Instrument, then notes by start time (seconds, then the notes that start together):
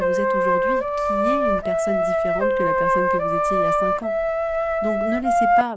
flute
0.00 C5
0.80 D5
1.62 E5
2.40 C5
3.19 D5
4.01 E5
5.23 F5